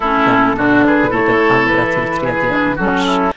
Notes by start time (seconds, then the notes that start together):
0.00 A3 C#4 E4 A4
0.56 D3 D4 F#4
0.86 G#4 B4
1.08 A3 E4 A4 C#5
1.65 E3 B4
2.23 G#4
2.48 D4
2.76 F#3 C#4 F#4 A4
3.06 E4